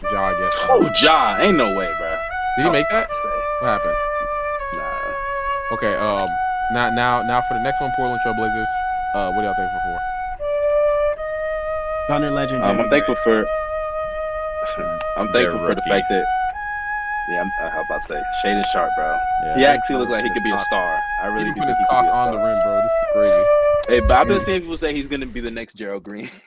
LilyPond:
\new Staff \with { instrumentName = "flute" } { \time 4/4 \tempo 4 = 78 d''4 e''2 fis''8 e''8 | d''2 cis''2 | fis''1~ | fis''4. d''4 dis''4.~ |
dis''1~ | dis''8 fis''4 gis''2 fis''8~ | fis''2 gis''2 | fis''4 e''4 d''4 cis''4 | }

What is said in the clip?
Ja, I guess. Oh Ja, ain't no way, bro. Did he make that? Say. What happened? Nah. Okay, um now now now for the next one, Portland Trailblazers. Uh what do y'all thankful for? Thunder legend. Um, I'm thankful for I'm thankful for the fact that yeah, I'm, I'm about to say Shaedon Sharpe, bro. Yeah, he actually looked like he could be a star. I really he put his cock on the rim, bro. This is crazy. Hey, but I've been seeing people say he's going to be the next Gerald Green,